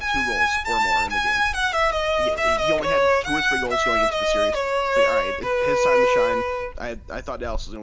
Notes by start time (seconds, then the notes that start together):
0.00 G#5
0.64 A5
1.10 G#5
1.54 F#5
1.73 E5
1.92 D#5
2.37 E5
2.57 D#5
2.83 C#5
3.24 F#5
3.70 E5
4.11 D#5
4.54 C#5
5.42 B4